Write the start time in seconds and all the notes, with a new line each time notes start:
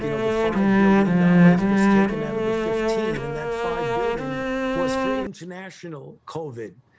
0.00 A3
0.54 G3
1.05 F3
1.58 G3
2.09 A3
3.16 A#3
4.18 C4